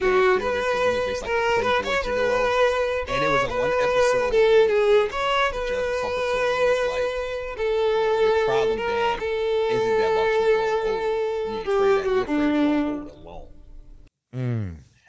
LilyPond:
\new Staff \with { instrumentName = "violin" } { \time 4/4 \tempo 4 = 147 fis'4 b'2 ais'4 | b'8 cis''8 b'2~ b'8 cis''8~ | cis''8 b'2 a'4 gis'8~ | gis'8 cis''4 b'2~ b'8~ |
b'2~ b'8 a'4.~ | a'4. ais'4 a'4.~ | a'1~ | a'8 g'4 fis'8 d'2 | }